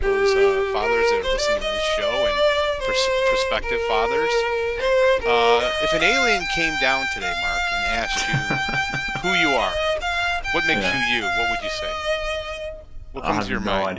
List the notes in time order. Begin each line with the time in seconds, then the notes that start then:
0.01 G4
0.81 A#4
1.23 C5
1.38 D5
1.61 D#5
2.00 D5
2.79 C5
3.62 A#4
4.79 C5
5.21 A#4
5.60 D#5
5.99 F5
6.39 G5
7.20 F5
8.03 G5
9.22 F5
9.58 D#5
10.01 F5
10.43 G5
10.82 G#5
11.21 F5
11.61 D#5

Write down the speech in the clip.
those uh, fathers that are listening to this show and pers- prospective fathers. Uh, if an alien came down today, Mark, and asked you who you are, what makes yeah. you you? What would you say? What comes to your no mind?